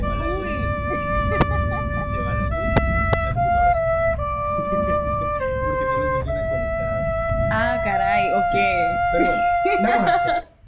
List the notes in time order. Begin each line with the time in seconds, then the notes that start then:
0.01 D5
2.50 E5
3.35 F5
3.73 E5
4.17 D5
5.39 C5
6.25 E5
7.90 F5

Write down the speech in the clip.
se va la luz- Uy. Si se va la luz, la computadora se apaga. Porque solo funciona conectada. Ah, caray, ok. Pero bueno, vamos a seguir.